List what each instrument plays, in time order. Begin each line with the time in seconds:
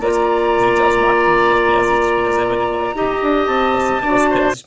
0.00 bassoon A#3, clarinet F4, oboe D5, flute A#5
2.94 bassoon D#4, clarinet G4, oboe D#5
3.21 bassoon D4
3.46 bassoon C4, flute A5
4.02 bassoon D4, clarinet F#4, oboe D5
4.30 oboe C5